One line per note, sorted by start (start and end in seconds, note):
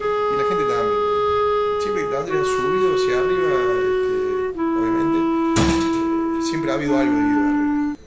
0.00 2.26 G#4
2.27 4.54 F#4
4.54 6.80 E4
6.83 7.95 D4